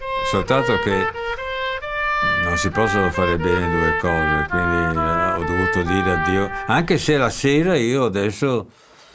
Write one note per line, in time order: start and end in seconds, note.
0.00 0.45 C5
0.46 0.89 A#4
0.89 1.11 A4
1.14 1.36 A#4
1.37 1.81 C5
1.81 2.70 D5
2.72 3.13 G4
3.13 3.35 C5
3.39 3.60 A#4
3.60 4.04 A4
4.04 4.49 G4
4.49 4.94 F4
4.94 5.39 E4
5.40 5.85 A4
5.85 6.74 G4